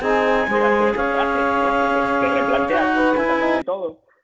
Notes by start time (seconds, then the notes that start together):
0.00 C4 D#4 G#4 G#5
0.47 G#3 G#4 C5
0.95 C#4 C#5 F5
2.68 D#4 F#4 F#5
2.93 B4
3.15 E4 G#5
3.40 D#4